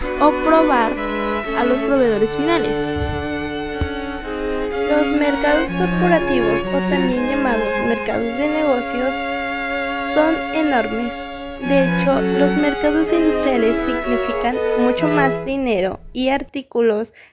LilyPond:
<<
  \new Staff \with { instrumentName = "violin" } { \time 4/4 \tempo 4 = 124 b'2 e''2 | fis''1~ | fis''4.~ fis''16 f''4 fis''4 gis''16~ | gis''4.~ gis''16 ais''4 gis''4~ gis''16~ |
gis''8. f''2.~ f''16~ | f''1 | gis''4 fis''2 dis''4 | e''2 dis''4 e''4 | }
  \new Staff \with { instrumentName = "violin" } { \time 4/4 fis'2 b'4 a'4~ | a'1~ | a'8. gis'2 ais'8 c''8 cis''16~ | cis''2~ cis''8. c''4~ c''16~ |
c''8. cis''2.~ cis''16~ | cis''1~ | cis''8 b'8 a'4 gis'2~ | gis'4 cis''4 b'2 | }
  \new Staff \with { instrumentName = "viola" } { \time 4/4 d'2. cis'4 | d'1~ | d'8. dis'4 cis'2~ cis'16~ | cis'16 dis'8 f'4 fis'8 f'8 dis'4 gis'16~ |
gis'1~ | gis'1 | cis'2. dis'4 | e'4 fis'8 gis'8 a'4 gis'4 | }
  \new Staff \with { instrumentName = "cello" } { \time 4/4 b4. a8 gis4 a4 | d2.~ d8. cis'16~ | cis'8. c'4 cis'4 ais4 f16~ | f8. cis4 fis4 gis4~ gis16~ |
gis8. cis'2.~ cis'16~ | cis'1 | f4 fis4 cis'4 c'4 | cis'8 b8 ais4 b4 e4 | }
>>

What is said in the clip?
o probar a los proveedores finales. Los mercados corporativos o también llamados mercados de negocios son enormes. De hecho, los mercados industriales significan mucho más dinero y artículos